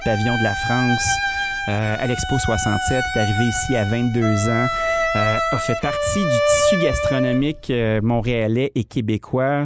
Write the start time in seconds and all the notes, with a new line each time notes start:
0.00 G5
1.81 F#5
4.21 E5
5.82 D5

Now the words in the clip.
pavillon de la France euh, à l'Expo 67, est arrivé ici à 22 ans, euh, a fait partie du tissu gastronomique euh, montréalais et québécois.